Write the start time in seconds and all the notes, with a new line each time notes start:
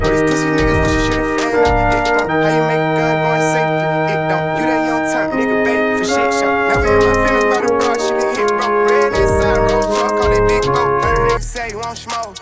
0.00 D#3 G4 A#4 D#5
0.74 D#4
1.53 A#3 D4 F5
2.24 D#3 D#4 G5
4.56 D#4
5.30 C4 G#4 D#5
6.07 C#4 F5
6.83 G#3 C4 D#5
7.61 A#3 C#4 C#5
7.97 D#4 G4
8.35 G#3 F4 G#4
9.10 G3 D#4 A#4
9.85 G#3 G#4 C5
10.64 C#3 F4 C#5
11.01 A#4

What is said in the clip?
All these pussy niggas wish I should've fan out. It won't. How you make a gun going safety? It don't. You that young turn nigga, baby, for shit show. Never in my feelings about a bra, she can hit, bro. Red inside, rose truck, call it big boat. Heard a nigga say you want smoke.